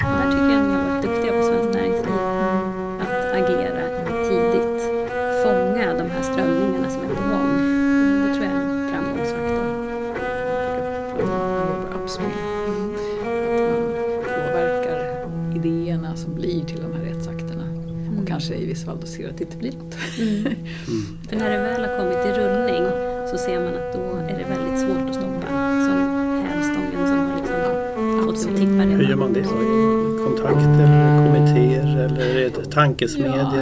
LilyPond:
\new Staff \with { instrumentName = "double bass" } { \time 4/4 \tempo 4 = 59 cis'4 ais4 fis4 b4 | ais4 b4 c'4 cis'4~ | cis'4 ais4 b4 fis4 | gis4 ais4 b4 e4~ |
e1~ | e4 b2. | c'4 cis'4 d'8 cis'8 b8 a8 | g4 a4 d2 | }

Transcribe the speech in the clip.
Och Ja. Där tycker jag ni har varit duktiga på Svenskt Mm. Näringsliv. Att agera Mm. tidigt. Fånga de här strömningarna som är på gång. Eh, Det tror jag är en framgångsfaktor. Man brukar prata om att man jobbar upstream. Mm. Att man påverkar idéerna som blir till de här rättsakterna. Mm. Och kanske i vissa fall då ser att det inte blir något. Mm. För när det väl har kommit i rullning Ja. så ser man att då är det väldigt svårt att stoppa. Mm. Som hävstången som har liksom Ja, absolut. tippa redan. Hur gör man det då? Är det kontakt eller kommittéer eller är det tankesmedjor? Ja.